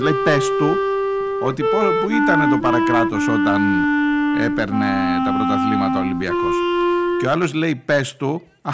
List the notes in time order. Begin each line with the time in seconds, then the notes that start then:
0.00 G4
1.58 A4
2.08 D4
2.60 E4
3.10 D4
4.68 C4
6.27 F4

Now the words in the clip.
Λέει, πες του ότι που ήταν το παρακράτος όταν έπαιρνε τα πρωταθλήματα ο Ολυμπιακός. Και ο άλλος λέει πες του,